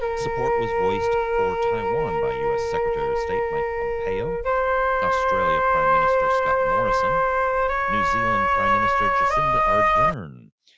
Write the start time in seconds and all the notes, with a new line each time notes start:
0.00 A#4
4.44 C5
7.68 C#5
9.30 D#5